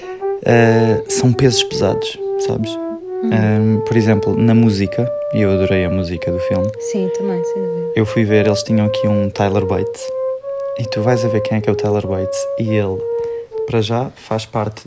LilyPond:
\new Staff \with { instrumentName = "horn" } { \time 4/4 \tempo 4 = 140 fis'8 g'8 a'4. g'8 fis'8 g'8 | a'4 g'4 e'4 fis'4 | a'2.~ a'16 d''8.~ | d''2~ d''16 c''4. ais'16~ |
ais'2~ ais'8. c''8 d''8.~ | d''16 c''4. ais'4. c''8.~ | c''16 cis''4 c''4.~ c''16 gis'4 | cis''4. c''8 ais'4. a'8 | }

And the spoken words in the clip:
eh, são pesos pesados, sabes? Um, por exemplo, na música, e eu adorei a música do filme, Sim, também, sem dúvida. eu fui ver, eles tinham aqui um Tyler Bates, e tu vais a ver quem é que é o Tyler Bates, e ele, para já, faz parte